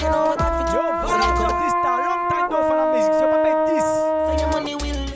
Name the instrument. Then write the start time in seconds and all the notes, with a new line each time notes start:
trombone
0.00 D#4
0.36 E4
1.09 F4
2.50 D#4